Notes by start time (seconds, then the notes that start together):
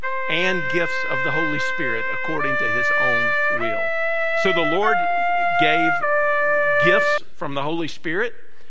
0.03 C5
2.38 D5
3.59 E5
4.82 F5
6.01 D5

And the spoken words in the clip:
and gifts of the Holy Spirit according to his own will. So the Lord gave gifts from the Holy Spirit